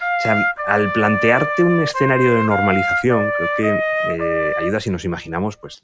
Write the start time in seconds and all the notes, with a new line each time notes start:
0.00 F5
0.57 D5
1.94 C5
2.49 F5
3.09 D5
3.62 D#5
4.19 D5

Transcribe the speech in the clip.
sea, al plantearte un escenario de normalización, creo que eh, ayuda si nos imaginamos pues,